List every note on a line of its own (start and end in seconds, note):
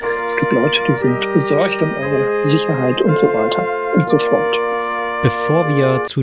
0.00 0.99 A#3
0.00 1.00 F4
0.00 2.01 A#4
0.00 1.03 D5
0.99 2.01 G3
0.99 2.01 G4
0.99 3.06 D#5
2.01 3.04 G#3
2.01 3.03 G#4
2.01 4.05 C5
3.04 4.05 A3
3.04 6.08 F4
3.04 4.08 F5
4.05 6.08 A#3
4.05 5.59 A#4
4.05 6.08 D5
5.60 6.08 G#4